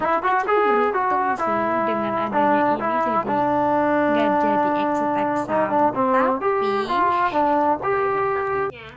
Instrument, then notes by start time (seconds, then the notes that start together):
trombone
0.00 E4
0.22 F#4
0.47 G#4
0.93 F#4
1.38 E4
2.32 D4
2.79 E4
3.27 D4
5.48 D#4
5.70 D4
5.95 C4
6.40 G4
6.88 F4
7.32 D4
7.83 G4